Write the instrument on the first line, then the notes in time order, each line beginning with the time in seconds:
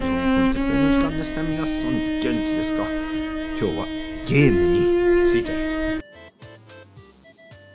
viola
0.00 C4
0.55 C#4
1.09 D#4
4.39 F4
5.44 D#4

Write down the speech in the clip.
日本語コンテッペイの時間ですね。皆さん元気ですか？今日はゲームについて。